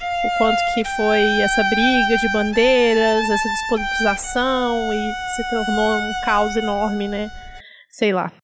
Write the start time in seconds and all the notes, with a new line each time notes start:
0.00 F5
0.83 G5
2.52 A5
3.76 G5
4.23 F#5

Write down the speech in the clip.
o quanto que foi essa briga de bandeiras, essa despolitização e se tornou um caos enorme, né? Sei lá.